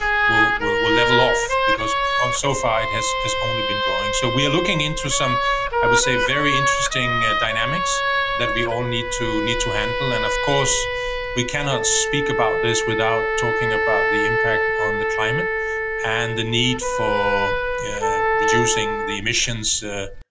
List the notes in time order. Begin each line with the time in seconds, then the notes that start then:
0.00 G#4
0.60 A#4
1.48 C5
1.77 C#5
2.42 C5
5.09 C#5
5.71 A#4
6.01 B4
6.29 C#5
6.90 D#5
7.48 C#5
8.70 B4
11.70 A4
16.81 B4
18.00 A4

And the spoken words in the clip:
will, will, will level off because so far it has, has only been growing. So we are looking into some, I would say, very interesting uh, dynamics that we all need to need to handle. And of course, we cannot speak about this without talking about the impact on the climate and the need for uh, reducing the emissions uh,